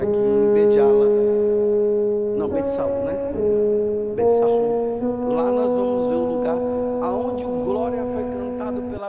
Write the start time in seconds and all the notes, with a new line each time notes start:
0.00 G#3
2.50 C#4
3.35 G#3
4.18 A#3
5.00 B3